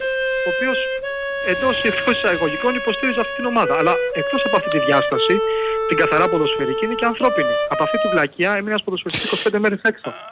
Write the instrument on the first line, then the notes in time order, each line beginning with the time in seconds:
clarinet
0.00 C5
1.01 C#5
3.61 B4
4.12 C#5
4.62 D5
5.11 A4
7.19 D5
7.68 D#5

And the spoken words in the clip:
ο οποίος εντός ή εκτός εισαγωγικών υποστήριζε αυτή την ομάδα. Αλλά εκτός από αυτή τη διάσταση, την καθαρά ποδοσφαιρική είναι και ανθρώπινη. Από αυτή τη βλακιά έμεινε ένας ποδοσφαιριστής 25 μέρες έξω.